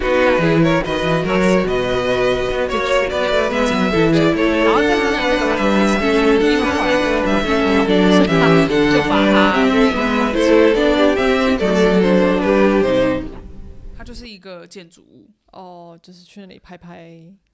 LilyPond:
<<
  \new Staff \with { instrumentName = "violin" } { \time 4/4 \tempo 4 = 145 b'4. cis''8 dis''4 cis''4 | dis''2~ dis''8 cis''4 d''8~ | d''8 e''4. d''8 cis''4 fis''8~ | fis''4. e''2 fis''8~ |
fis''4. e''4. d''4 | e''4 fis''4 d''4 e''4~ | e''4 c''4 d''4 e''4 | d''4 c''4 b'4 c''4 | }
  \new Staff \with { instrumentName = "violin" } { \time 4/4 fis'4 gis'8 ais'8 b'4 ais'4 | b'2~ b'8 cis''4 b'8~ | b'4. a'8 gis'8 a'4.~ | a'8 b'2 a'4. |
b'16 a'16 b'4. a'2 | g'4 a'4 b'4 g'8 a'8 | b'4 a'4. g'4. | a'2 g'2 | }
  \new Staff \with { instrumentName = "viola" } { \time 4/4 dis'4 e'4 fis'2~ | fis'1~ | fis'8 b4 e'2 d'8~ | d'2~ d'8 cis'4 d'8~ |
d'2 cis'4 d'4 | cis'4 d'2 c'4 | b4 e'4 d'4 c'4 | a4 d'2 dis'4 | }
  \new Staff \with { instrumentName = "cello" } { \time 4/4 b4 e4 dis8 e8 fis4 | b,2 b8 ais4 b8 | a8 gis8 fis8 e4 a4 d'8 | cis'8 b8 a8 g4 a4 d'8 |
cis'8 b8 a8 g8 a8 g8 fis4 | e4 d4 g4 c'4 | gis4 a4 b4 c'4 | fis2 g4 c4 | }
>>